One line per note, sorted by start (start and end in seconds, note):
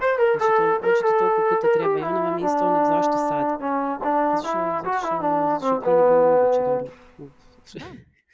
0.00 0.18 C5
0.18 0.38 A#4
0.39 0.80 A4
0.83 1.02 A#4
1.02 1.62 A4
1.62 1.82 A#4
1.82 2.01 G4
2.01 2.41 E4
2.41 3.59 D4
3.59 4.00 C#4
4.03 4.43 D4
4.43 4.84 E4
4.84 5.03 F#4
5.03 5.20 E4
5.20 5.60 D4
5.60 5.81 C4
5.84 6.85 B3